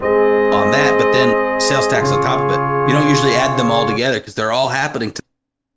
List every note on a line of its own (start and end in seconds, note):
0.00 2.00 G#3
0.00 1.97 C4
0.00 3.98 G#4
0.00 2.01 D#5
1.99 3.98 C#3
1.99 3.98 F4
1.99 3.98 C#5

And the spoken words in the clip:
on that, but then sales tax on top of it. You don't Mhm. usually add them all together because they're all happening to